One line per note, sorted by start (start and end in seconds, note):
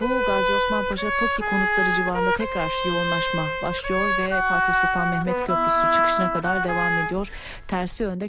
0.00 0.95 B4
0.97 1.40 C#5
1.40 2.11 G#4
2.14 2.37 A#4
2.39 3.81 C5
3.82 4.29 C#5
4.29 5.24 F#4
5.25 5.46 B3
5.46 6.42 E4
6.43 6.67 F#4
6.67 7.14 G#4